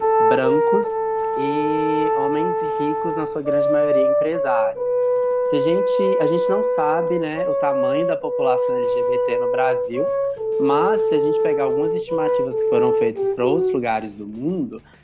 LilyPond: \new Staff \with { instrumentName = "horn" } { \time 4/4 \tempo 4 = 139 a'4 ais'4 a'2~ | a'1 | d''2 cis''4 b'4~ | b'1~ |
b'4 cis''2 b'4~ | b'2. cis''4 | a'1 | b'4 a'4. g'8 fis'4 | }